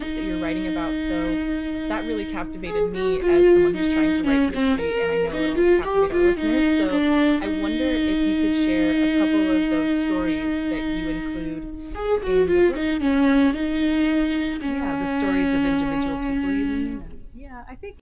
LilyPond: \new Staff \with { instrumentName = "viola" } { \time 4/4 \tempo 4 = 113 dis'1~ | dis'4 gis'8 fis'8 f'4 dis'4 | cis'8 c'8 ais'4 dis'8 f'8 g'8 f'8 | dis'4 d'4 dis'2~ |
dis'1~ | dis'2~ dis'8 gis'8 fis'8 f'8 | dis'8 cis'4 dis'2 cis'8~ | cis'1 | }